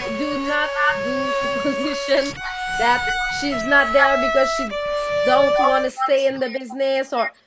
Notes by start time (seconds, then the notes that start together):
0.00 C#5
2.35 F#5
3.51 E5
4.70 D5